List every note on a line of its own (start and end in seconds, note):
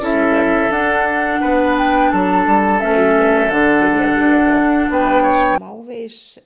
0.00 0.69 C#4
0.00 0.70 E4
0.00 1.40 A4
0.00 0.71 E5
0.69 1.39 D4
0.69 2.80 D4
0.69 1.76 F#5
1.40 2.12 B3
1.40 2.10 B4
1.77 2.11 G5
2.10 2.46 F#3
2.10 4.90 A4
2.10 2.80 A5
2.46 2.81 G3
2.80 3.50 A3
2.80 3.49 C#4
2.80 3.50 E5
3.50 4.18 D3
3.50 5.58 D4
3.50 4.90 F#5
4.18 4.88 D4
4.89 5.58 B3
4.89 5.22 B4
4.89 5.58 G5
5.22 5.57 C#5